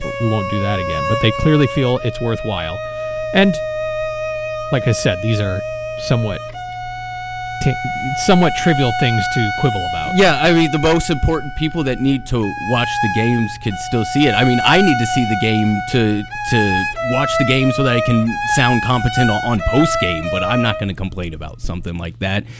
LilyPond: \new Staff \with { instrumentName = "violin" } { \time 4/4 \tempo 4 = 92 cis''2. dis''4~ | dis''1~ | dis''2 fis''2~ | fis''1~ |
fis''2. gis''4~ | gis''4 fis''2.~ | fis''4 gis''4 e''4 dis''4 | gis''4 fis''4 e''4 dis''4 | }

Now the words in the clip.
we won't do that again. But they clearly feel it's worthwhile, and like I said, these are somewhat ta somewhat trivial things to quibble about. Yeah, I mean the most important people that need to watch the games could still see it. I mean, I need to see the game to to watch the game so that I can sound competent on, on post game. But I'm not going to complain about something like that.